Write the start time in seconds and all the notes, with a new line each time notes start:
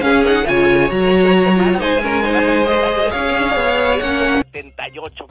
0.00 C#4 G#4 F5
0.25 D#4 F#5
0.45 C#3 F4 C#5 G#5
0.89 F#3 F#4 A#5
1.56 F4
1.78 G#3 D#4 C5 G#5
2.01 C#4 A#4
2.23 D#4 C5
2.63 G#4 D#5
3.10 C#4 C#5 F5
3.56 B3
3.99 A#3 C#4 F#5